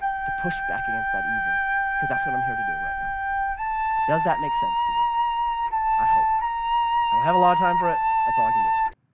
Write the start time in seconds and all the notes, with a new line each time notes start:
0.00 G5
3.57 A5
4.27 A#5
5.70 A5
6.41 A#5
7.82 A5